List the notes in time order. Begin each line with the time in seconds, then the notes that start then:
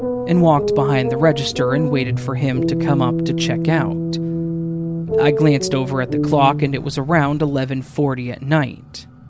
0.00 B3
0.56 G#3
1.03 A#3
1.55 B3
2.03 B2
2.55 E3
5.09 A3
5.58 F#3
6.09 D3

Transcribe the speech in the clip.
and walked behind the register and waited for him to come up to check out. I glanced over at the clock and it was around 11:40 at night